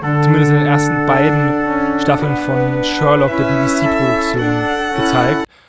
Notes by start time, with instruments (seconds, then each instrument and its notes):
0.00 double bass D3, saxophone D4, trumpet A4, violin F#5
1.13 double bass D4
1.65 double bass C#4
2.21 double bass B3, trumpet B4
3.27 double bass C#4, saxophone E4, violin E5
3.84 trumpet A4
4.38 saxophone D4, double bass D4, violin F#5
4.90 double bass C#4, saxophone E4